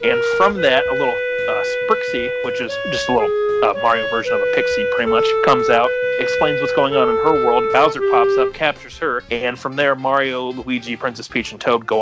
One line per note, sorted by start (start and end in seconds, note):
0.00 0.53 A#4
0.56 2.68 B4
2.68 3.17 C#5
3.17 3.70 G#4
3.73 4.25 C#5
4.25 5.04 B4
5.04 5.82 A4
5.82 6.88 B4
6.89 7.95 A4
7.98 8.51 G4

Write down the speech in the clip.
And from that, a little uh, Sprixie, which is just a little uh, Mario version of a pixie, pretty much, comes out, explains what's going on in her world. Bowser pops up, captures her, and from there, Mario, Luigi, Princess Peach, and Toad go